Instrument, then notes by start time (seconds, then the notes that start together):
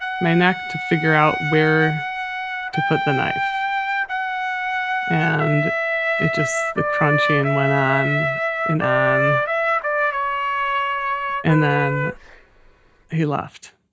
trumpet
0.00 F#5
2.72 G5
4.08 F#5
5.39 E5
6.76 D5
7.44 E5
8.79 D5
9.46 E5
9.83 D5
10.12 C#5
11.48 B4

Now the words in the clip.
my neck to figure out where to put the knife. And it just, the crunching went on and on. And then he left,